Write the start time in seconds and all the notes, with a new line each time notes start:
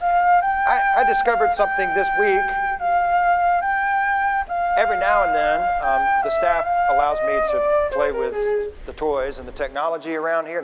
0.00 F5
0.41 G5
1.24 F5
1.56 G5
2.79 F5
3.61 G5
4.48 F5
5.82 G5
6.22 E5
6.64 F5
7.08 D#5
7.48 D5
7.90 C5
8.11 A#4
8.31 G#4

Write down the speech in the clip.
I, I discovered something this week. Every now and then, um, the staff allows me to play with the toys and the technology around here.